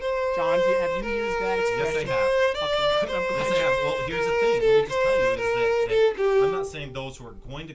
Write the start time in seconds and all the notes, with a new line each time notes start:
0.00 C5
1.02 A#4
2.06 C5
2.54 D5
3.07 C5
4.10 A#4
4.60 A4
4.89 C5
5.37 A#4
5.89 A4
6.17 G4